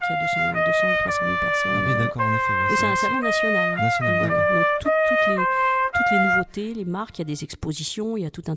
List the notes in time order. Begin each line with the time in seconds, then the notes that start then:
0.00 F5
0.54 D#5
1.07 D5
2.18 C5
3.22 D#5
3.76 F5
4.00 D#5
4.28 D5
4.85 D#5
5.37 C5
5.93 F5